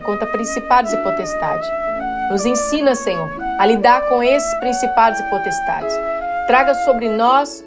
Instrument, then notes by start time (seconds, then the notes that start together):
flute
0.00 D#5
0.82 E5
1.21 D#5
1.60 E5
2.00 F#5
2.38 D5
2.79 C#5
3.39 F#5
3.80 D5
4.23 E5
4.60 F#5
5.00 G5
5.80 E5
6.21 F5
7.02 E5